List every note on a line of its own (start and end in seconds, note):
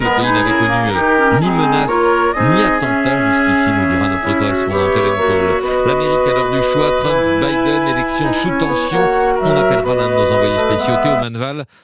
0.00 0.43 G#3
0.00 0.24 B3
0.00 0.21 A#4
0.00 0.49 B4
0.22 0.46 D#4
0.22 0.92 G#4
0.43 0.90 C#3
0.43 0.67 E4
0.49 1.41 A#4
0.67 0.91 A#3
0.93 1.41 D#3
0.93 1.17 D#4
0.93 1.40 G4
1.17 1.41 C#4
1.41 1.85 G#3
1.41 1.88 C4
1.41 1.88 D#4
1.41 1.87 G#4
1.85 2.32 A#3
1.85 2.34 F4
1.85 2.34 A#4
1.85 2.32 C#5
2.32 2.81 C4
2.32 2.80 D#4
2.32 4.69 G#4
2.32 2.79 D#5
2.80 4.20 C#4
2.80 3.75 C#4
2.80 5.62 E5
3.75 4.20 C#3
4.20 4.67 C#4
4.20 4.45 E4
4.46 4.70 F#4
4.69 5.16 B3
4.69 5.17 G4
4.69 5.62 C#5
5.16 5.60 A#3
5.16 7.05 F#4
5.60 7.00 B3
5.60 8.44 B4
5.60 7.05 D#5
7.02 7.49 E3
7.02 8.90 E4
7.02 8.90 G#5
7.50 8.21 E4
8.22 8.45 D#4
8.44 8.66 C#4
8.44 9.34 C#5
8.66 8.89 B3
8.90 9.39 A#3
8.90 10.76 F#4
8.90 9.37 F#5
9.34 9.81 A#4
9.34 9.85 E5
9.40 9.81 F#3
9.81 10.52 B3
9.81 11.23 B4
9.88 10.78 D#5
10.55 10.77 A3
10.76 11.23 G#3
10.76 11.23 B3
10.76 11.23 E5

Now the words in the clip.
Le pays n'avait connu euh, ni menace ni attentat jusqu'ici, nous dira notre correspondante Hélène Cole. L'Amérique à l'heure du choix, Trump-Biden, élection sous tension On appellera l'un de nos envoyés spéciaux, Théo Manval,